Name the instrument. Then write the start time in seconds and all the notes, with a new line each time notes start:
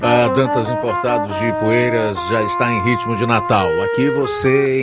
trombone
0.01 D4
0.22 C4
0.44 D4
0.65 D#4
0.87 F4
1.07 D4
1.29 D#4
2.15 F4
3.56 A#4
4.23 G#4
4.44 G4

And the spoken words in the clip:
A Dantas Importados de Poeiras já está em ritmo de Natal. Aqui você